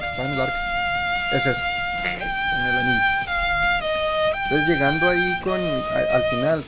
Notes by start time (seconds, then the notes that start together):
0.00 F5
2.20 G5
3.26 F5
3.80 D#5
4.33 G5
5.47 D#5